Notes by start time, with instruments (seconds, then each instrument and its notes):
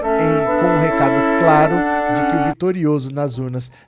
0.00 bassoon A3, clarinet C#4, oboe A4, flute E5
0.44 bassoon B3, clarinet D4
0.86 bassoon C#4, clarinet E4
1.68 clarinet D4, bassoon D4, flute F#5
2.10 clarinet C#4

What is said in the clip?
em, com um recado claro de que o vitorioso nas urnas